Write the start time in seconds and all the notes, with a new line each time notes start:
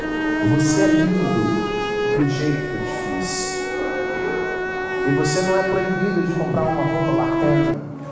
0.00 D#4
1.07 G#4
2.21 F#4
6.66 E4